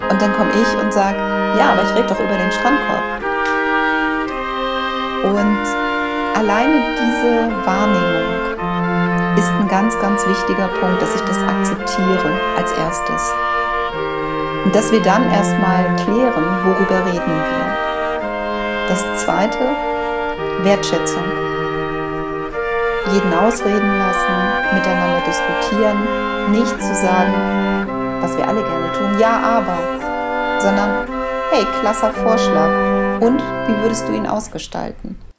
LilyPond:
<<
  \new Staff \with { instrumentName = "oboe" } { \time 4/4 \tempo 4 = 56 gis'4 dis''4 c''4 ais'4 | dis''4 f''4 g''4 f''4 | dis''16 f''16 dis''8 d''4 dis''4 f''8 dis''8 | d''4 c''2 d''4 |
dis''4 f''2 dis''4~ | dis''4 f''4 g''2 | f''4 g''8 f''8 e''2 | f''4 e''4 d''4 c''4 | }
  \new Staff \with { instrumentName = "oboe" } { \time 4/4 dis'4 ais'4 gis'4 g'4 | c''4 ais'2 c''4 | a'4 ais'2 c''4 | ais'2 a'4 ais'8 a'8 |
g'4 c''4 ais'2~ | ais'4 d''8 c''8 d''4 c''4~ | c''4 b'4 g'2~ | g'1 | }
  \new Staff \with { instrumentName = "trombone" } { \time 4/4 c'4 dis'4. f'8 g'4~ | g'4 f'4 dis'8 d'8 c'4 | f'2 g'4 f'4~ | f'4 g'4 f'2 |
dis'2 d'4 g'4~ | g'4 ais'8 gis'8 g'8 f'8 dis'8 d'8 | c'4 d'4 c'2 | d'4 c'4 b4 e'4 | }
  \new Staff \with { instrumentName = "cello" } { \time 4/4 gis4 g4 gis4 dis'4 | c'4 d'4 dis'4 a4 | f4 ais4 a8 g8 a4 | ais4 dis4 f4 ais4 |
c'8 ais8 gis4 ais4 dis4~ | dis4 ais4 b4 c'8 ais8 | gis4 g4 c4 c'4 | b4 c'4 g4 c4 | }
>>